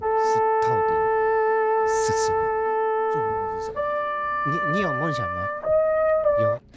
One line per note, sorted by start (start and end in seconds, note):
0.01 3.75 A4
3.75 5.62 D5
5.63 6.24 D#5
6.24 6.55 D5